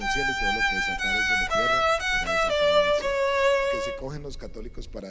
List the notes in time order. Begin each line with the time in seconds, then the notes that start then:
0.00 G5
0.98 F#5
1.50 E5
2.00 F#5
2.26 E5
2.49 D5
3.01 C#5